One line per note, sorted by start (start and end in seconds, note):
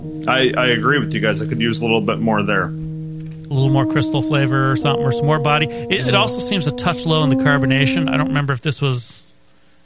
0.00 3.60 D#3
3.60 4.80 D#4
4.82 6.02 A#3
6.03 7.19 B3
7.19 8.39 C4